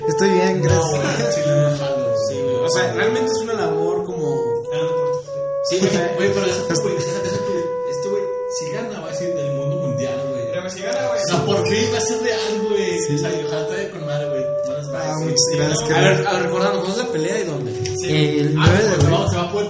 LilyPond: \new Staff \with { instrumentName = "horn" } { \time 4/4 \tempo 4 = 103 a'4 b'8 cis''8 d''4 cis''4 | b'4 a'4 gis'4 ais'4 | b'4 cis''4 b'2~ | b'2.~ b'8 cis''8~ |
cis''2~ cis''8 d''4 a'8~ | a'1 | d''4. cis''8 b'4 ais'4 | b'4 ais'4 fis'2 | }